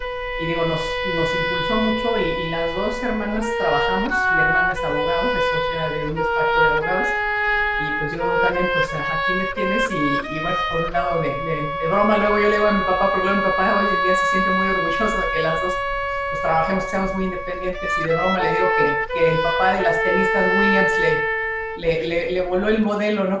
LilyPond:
\new Staff \with { instrumentName = "oboe" } { \time 4/4 \tempo 4 = 88 b'1~ | b'4 ais'4 fis'4 b'4~ | b'4 ais'4 gis'2 | ais'8 c''8 cis''4 c''8 cis''8 dis''4 |
cis''1~ | cis''1~ | cis''2 d''8 e''8 a'4 | b'4 a'2. | }